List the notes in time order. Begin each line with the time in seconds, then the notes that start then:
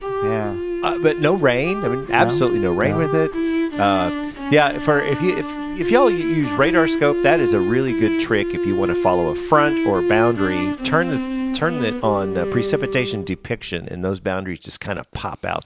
0.01 G4
0.41 F4
1.63 G4
2.07 F4
2.90 G4
3.33 E4
3.70 D4
4.36 C#4
4.57 D4
5.80 F4
6.20 E4
6.43 D4
6.61 E4
7.01 F4
7.88 E4
8.26 F4
9.53 E4
9.93 F4
10.35 D4
10.78 C4
11.59 B3
12.02 G3